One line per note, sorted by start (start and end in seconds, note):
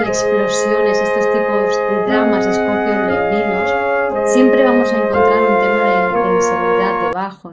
0.00 2.06 G#3
0.00 5.08 G#4
0.00 2.08 D#5
0.06 2.07 C5
2.06 3.08 C4
2.06 3.60 D#5
2.06 3.09 F#5
3.09 4.10 C#4
3.09 4.11 F5
3.61 4.11 C#5
4.10 5.12 G#3
4.10 6.14 C5
4.10 5.13 D#5
5.13 6.10 A3
5.13 7.13 F4
5.13 6.15 F5
6.10 7.12 A#3
6.10 7.13 A#4
6.10 7.13 C#5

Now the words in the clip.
de explosiones, estos tipos de dramas escorpios leoninos, siempre vamos a encontrar un tema de, inseguridad debajo,